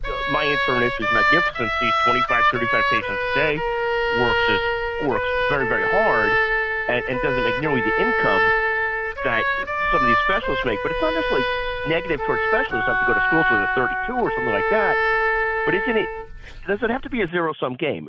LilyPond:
\new Staff \with { instrumentName = "oboe" } { \time 4/4 \tempo 4 = 118 cis''2 d''4 e''4~ | e''8 d''8 cis''4 b'4 ais'4~ | ais'2 b'4 a'4~ | a'2 b'4 a'4~ |
a'2 cis''4 d''4~ | d''8 c''8 b'2. | a'4 fis'2. | a'1 | }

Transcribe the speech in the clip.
my internist is magnificent, sees 25, 35 patients a day, works as works very, very hard, and, and doesn't make nearly the income that some of these specialists make. But it's not necessarily negative towards specialists I have to go to school till they're 32 or something like that. But isn't it? Does it have to be a zero sum game?